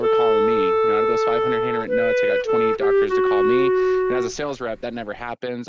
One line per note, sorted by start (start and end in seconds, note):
0.00 1.86 A4
1.87 2.45 B4
2.45 2.76 A4
2.79 3.07 G4
3.07 4.31 F#4